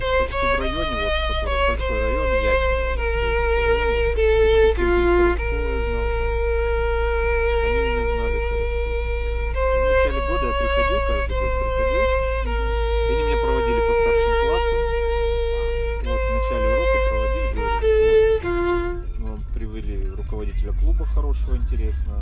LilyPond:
\new Staff \with { instrumentName = "violin" } { \time 4/4 \tempo 4 = 101 c''8 cis''8 dis''4. cis''8 c''4~ | c''4 ais'2 a'4 | f'4 ais'2.~ | ais'1 |
c''4 cis''2 c''4~ | c''4 ais'2.~ | ais'2. c''4~ | c''4. ais'8 a'4 f'4 | }